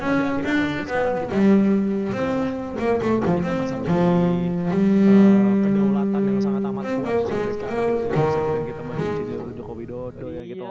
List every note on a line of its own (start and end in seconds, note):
0.00 0.43 C#4
0.44 0.87 D4
0.87 1.30 B3
1.31 2.12 G3
2.12 2.76 C4
2.79 3.00 A#3
3.02 3.23 A3
3.25 3.43 F3
3.43 3.85 C4
3.87 4.70 F3
4.70 6.83 G3
6.83 7.04 C4
7.04 7.25 A#3
7.30 7.69 G#3
7.69 8.11 A#3
8.14 8.97 D#3
8.97 9.39 G#3